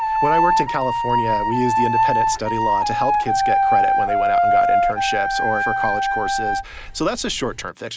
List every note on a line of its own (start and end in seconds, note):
0.00 0.64 A5
0.65 1.51 A#5
1.51 2.37 A5
2.44 2.81 A#5
2.81 3.24 G#5
3.25 4.07 G5
4.07 4.93 F5
4.94 6.66 G5